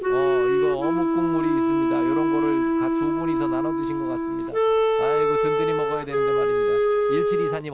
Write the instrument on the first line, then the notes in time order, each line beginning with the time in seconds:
clarinet
0.00 F#4
0.78 E4
4.52 A4
6.09 G#4